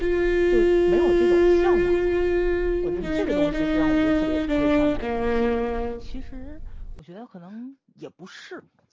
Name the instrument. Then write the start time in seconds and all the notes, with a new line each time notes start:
viola
0.00 F4
3.02 D#4
3.27 D4
3.52 D#4
4.48 D4
5.01 A#3